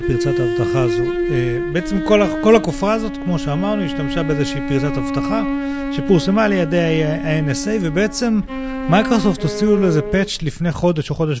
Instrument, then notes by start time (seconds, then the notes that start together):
viola
0.00 F4
1.76 D#4
2.69 C#4
8.47 C4
9.37 G#3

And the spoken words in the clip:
פרצת האבטחה הזו. אה, בעצם כל, כל הכופרה הזאת, כמו שאמרנו, השתמשה באיזושהי פרצת אבטחה שפורסמה על ידי ה-NSA, ובעצם מייקרוסופט הוציאו לזה patch לפני חודש או חודש